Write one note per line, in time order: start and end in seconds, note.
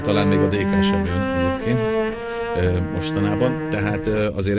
0.00 0.53 D3
0.53 1.06 G3
1.07 1.60 C4
1.60 2.12 A3
2.12 2.64 A#3
2.64 4.20 D#3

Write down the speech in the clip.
talán még a DK sem jön egyébként mostanában, tehát azért